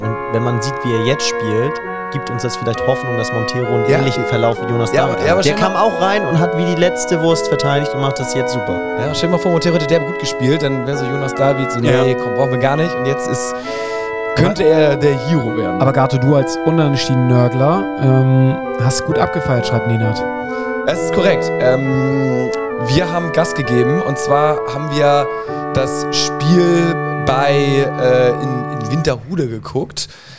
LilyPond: <<
  \new Staff \with { instrumentName = "trumpet" } { \time 4/4 \tempo 4 = 66 cis''2. dis''4 | f''4 fis''4 gis''4 fis''4 | e''8 fis''4. e''2 | fis''8 e''8 dis''2 e''4 |
fis''2 g''2~ | g''4 fis''2 e''4~ | e''4 d''2 cis''4 | d''1 | }
  \new Staff \with { instrumentName = "horn" } { \time 4/4 gis'4 ais'2 b'4~ | b'4 ais'4 cis''4. b'8~ | b'8 cis''8 b'8 a'8 gis'2 | fis'2 b'4 a'4 |
b'1 | c''2 b'8 a'8 gis'4 | a'4. gis'8 a'2~ | a'1 | }
  \new Staff \with { instrumentName = "trombone" } { \time 4/4 f'2 fis'2 | gis'4 cis'4 e'4. dis'8 | e'4 dis'4 e'2 | cis'4 b4 fis'4 e'4 |
dis'8 e'8 fis'8 dis'8 e'2~ | e'8 g'8 a'8 a8 d'8 c'8 b4 | cis'8 b16 cis'16 d'8 e'8 fis'4 e'4 | fis'1 | }
  \new Staff \with { instrumentName = "tuba" } { \time 4/4 cis'4 ais4 fis4 b4 | gis4 fis4 cis'8 b8 a8 b8 | gis8 a8 b8 c'8 cis'2 | ais4 b2 cis'4 |
dis'8 cis'8 dis'8 b8 e'4. d'8 | c'8 b8 a8 fis8 b4 e4 | a4 b4 a2 | d1 | }
>>